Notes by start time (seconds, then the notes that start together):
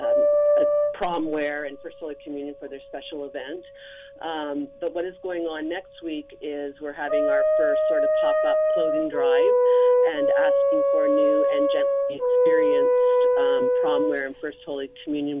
0.00 D5
0.98 C#5
7.07 D#5
9.12 B4
10.14 C#5
12.18 B4